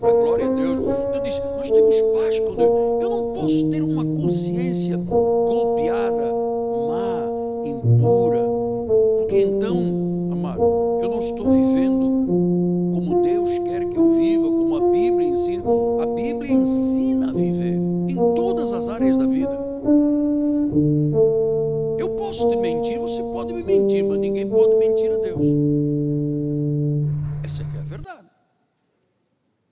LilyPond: \new Staff \with { instrumentName = "tuba" } { \time 4/4 \tempo 4 = 71 ais8 c'8 cis'4 a4 ais4 | dis4 f4 ais2~ | ais4~ ais16 ais,16 ais4 a8 g8 f8~ | f8 ais4 c'4 f4 f'8~ |
f'8 e'4 f'4 ais4 c'8~ | c'8 f4 ais4 c'8 cis'8 d'8~ | d'8 d8 a4. ais4. | g4 a4 d2 | }